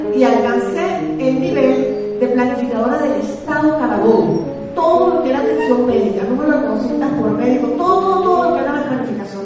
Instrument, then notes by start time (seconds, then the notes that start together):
tuba
0.01 G#3
0.49 G3
0.97 D#3
1.48 G#3
2.46 C#4
3.46 D#4
3.96 E4
4.42 C#4
4.93 B3
5.39 A3
5.88 G3
6.39 C4
6.87 D4
7.86 G3
8.22 A3
8.34 B3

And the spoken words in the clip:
y alcancé el nivel de planificadora del Estado Carabobo. Todo lo que era atención médica, número de consultas por médico, todo, todo, todo lo que era la planificación